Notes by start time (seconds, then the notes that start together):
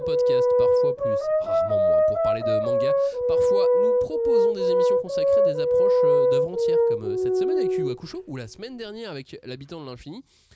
0.00 B4
0.97 C#5
1.20 D#5
1.45 E5
1.68 D#5
2.15 E5
2.40 D#5
2.63 C#5
3.12 B4
4.10 A#4
4.55 B4
5.06 C#5
5.54 B4
6.52 A#4
7.02 F#4